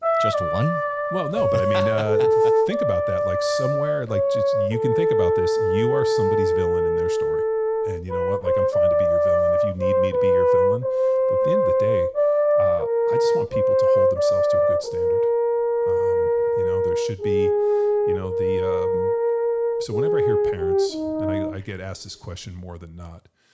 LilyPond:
\new Staff \with { instrumentName = "horn" } { \time 4/4 \tempo 4 = 89 e''8 d''4. cis''4 a'4 | d''2 cis''4 a'4~ | a'1 | b'8 c''8 d''4. c''8 b'4 |
c''2 d''4 ais'4 | c''4 d''4 ais'2~ | ais'4. gis'4. ais'4~ | ais'4. gis'4 g'8 dis'4 | }